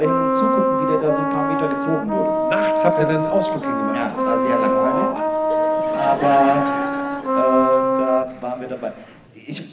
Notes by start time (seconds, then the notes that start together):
0.00 C4
1.04 C#4
2.06 D#4
3.60 C#4
4.15 C4
5.14 D#4
6.20 C#4
7.23 C4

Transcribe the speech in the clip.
dahin und zugucken, wie der da so ein paar Meter gezogen wurde. Nachts habt ihr dann einen Ausflug hingemacht. Ja, es war sehr langweilig. Aber äh, da waren wir dabei. Ich